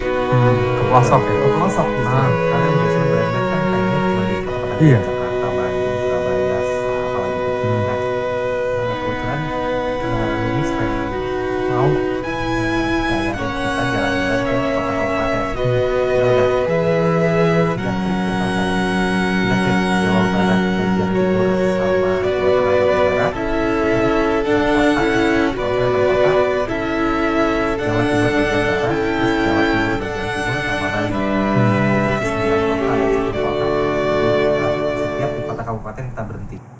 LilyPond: <<
  \new Staff \with { instrumentName = "violin" } { \time 4/4 \tempo 4 = 54 b'2 cis''2 | dis''1 | fis''2. gis''4 | fis''4 e''4 dis''4 e''4 |
fis''2. cis''4 | d''4 e''4 fis''4 d''4 | e''4 fis''4 g''4 fis''4 | e''2 d''2 | }
  \new Staff \with { instrumentName = "violin" } { \time 4/4 fis'4 gis'8 b'4. ais'4 | b'1~ | b'1 | cis''2 b'2 |
ais'1 | b'4 a'2 b'4 | a'1 | b'4 a'8 g'8 fis'2 | }
  \new Staff \with { instrumentName = "viola" } { \time 4/4 dis'2 gis'4 fis'4~ | fis'1 | dis'4 e'4 fis'4 e'4 | cis'2 fis'4 gis'4 |
cis'2. fis'4~ | fis'4 e'4 d'8 e'8 fis'4 | e'4 d'4 e'4 d'4~ | d'4 cis'4 a2 | }
  \new Staff \with { instrumentName = "cello" } { \time 4/4 b8 ais8 gis4 e4 fis4 | b,1 | b4 cis'4 dis'4 e'4 | ais2 b4 e4 |
fis1 | b4 cis'4 d'8 cis'8 b4 | cis'4 d'4 cis'4 d'4 | g4 a4 d2 | }
>>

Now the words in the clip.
Hmm, ke Gitu. pelosok ya. ke pelosok justru Ah. karena biasanya brand-brand kan pengennya cuma di kota-kota Iya. gede Jakarta Bandung Surabaya apalah gitu Hmm. nah eh, kebetulan eh, Lumix pengen mau eh, bayarin kita jalan-jalan ke kota kabupaten Hmm. kita udah tiga trip ya kalau salah ya. tiga trip Jawa Barat bagian timur sama Jawa Tengah bagian barat gitu enam kota eh, kalau nggak salah enam kota Jawa Timur bagian barat terus Jawa Timur bagian timur sama Bali Hmm. gitu itu 9 kota dan 10 kota jadi kita setiap di kota kabupaten kita berhenti